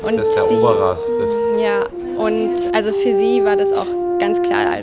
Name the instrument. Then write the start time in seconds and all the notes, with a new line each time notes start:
horn
0.00 A4
0.94 A#4
1.92 F4
2.86 G4
3.81 F4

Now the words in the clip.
Und des Eroberers. Des ja, und also für sie war das auch ganz klar,